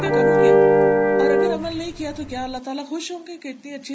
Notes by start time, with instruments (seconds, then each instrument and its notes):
0.00 tuba G3, horn D4, trumpet G4
0.07 trombone A#3